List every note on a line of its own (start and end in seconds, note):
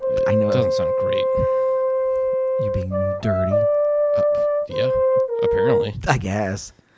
0.00 2.90 C5
2.90 3.20 D5
3.23 3.51 E5
3.51 4.68 D5
4.70 5.28 C5
5.28 5.87 A#4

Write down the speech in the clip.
It I know. It doesn't sound great. You being dirty? Uh, yeah, apparently I guess.